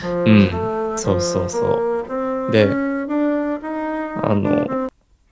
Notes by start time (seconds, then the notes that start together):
0.01 F3
0.50 A3
1.02 F3
1.51 A#3
2.08 C4
2.57 C#4
3.07 D4
3.61 D#4
4.43 D4
4.67 C4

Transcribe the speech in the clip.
うん、そうそうそう。で、あの、